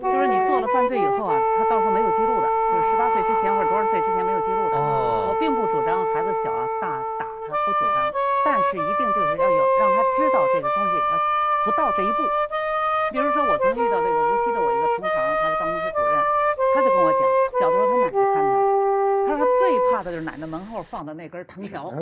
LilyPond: \new Staff \with { instrumentName = "saxophone" } { \time 4/4 \tempo 4 = 96 fis'4 b'8 g'8 a'2~ | a'1~ | a'1 | d''4 cis''4 d''4 c''4~ |
c''4 d''2. | dis''4 d''8. c''16 ais'2 | dis''4. d''4 c''4. | b'4 g'2 b'4 | }